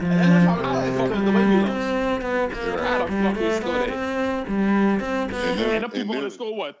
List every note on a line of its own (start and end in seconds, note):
0.00 0.56 F3
0.56 1.12 C3
1.12 1.67 G3
1.67 2.21 C4
2.21 2.49 B3
2.53 2.78 A#3
2.78 3.06 B3
3.09 3.35 G3
3.35 3.61 A3
3.61 3.88 B3
3.88 4.44 C4
4.47 5.00 G3
5.00 5.28 C4
5.31 5.58 B3
5.58 5.81 A3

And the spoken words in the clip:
That's why we're How the mad fuck- because the way we lost. You're How the fuck we scored that? and them, And the people them- only scored what?